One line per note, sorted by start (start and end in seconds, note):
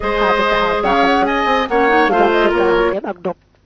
0.00 0.83 G#3
0.00 1.66 G#4
0.00 0.83 C5
0.00 0.82 D#5
0.83 1.45 C#4
0.83 1.25 C#5
0.83 1.05 F5
1.05 1.25 F#5
1.25 1.68 D#5
1.25 1.67 G#5
1.45 1.66 C4
1.68 2.09 A#3
1.68 1.88 C#4
1.68 2.12 C#5
1.68 2.08 F#5
1.88 2.09 D#4
2.08 2.51 A3
2.08 2.93 F4
2.08 2.49 C5
2.08 2.29 F5
2.31 2.52 D#5
2.49 2.93 A#3
2.49 2.91 A#4
2.49 2.93 C#5